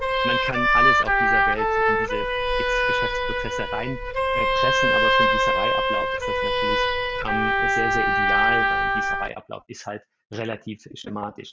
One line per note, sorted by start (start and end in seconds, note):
0.00 0.52 C5
0.53 1.05 D5
1.05 1.56 G4
1.56 2.08 A4
2.08 4.14 B4
4.14 6.20 C5
6.20 7.24 B4
7.26 9.29 G4